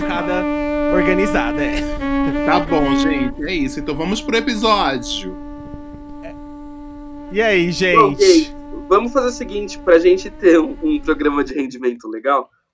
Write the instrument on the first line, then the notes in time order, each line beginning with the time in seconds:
viola
0.00 D4
1.99 C#4
2.32 D4
2.68 C#4
3.30 D4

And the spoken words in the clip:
focada, organizada, é. Tá bom, gente. É isso. Então vamos pro episódio. E aí, Bom, gente? Kate, vamos fazer o seguinte, pra gente ter um, um programa de rendimento legal,